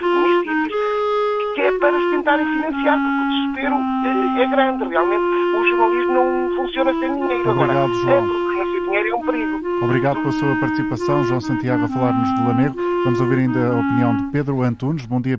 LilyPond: \new Staff \with { instrumentName = "clarinet" } { \time 4/4 \tempo 4 = 134 f'4 dis'8 gis'2 fis'8 | f'4 dis'4 cis'2 | c'2. f'4~ | f'2. e'4 |
f'1~ | f'8 dis'4 f'4 dis'4.~ | dis'8 f'4 dis'8 d'8 c'4.~ | c'8 f'4. dis'8 cis'4. | }